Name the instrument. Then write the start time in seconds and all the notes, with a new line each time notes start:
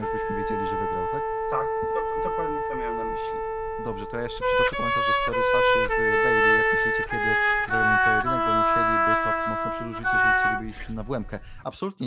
oboe
0.00 A4
4.40 B4
4.72 C#5
5.32 B4
5.89 A4
7.09 G#4
7.68 F#4
8.24 E4
10.03 F#4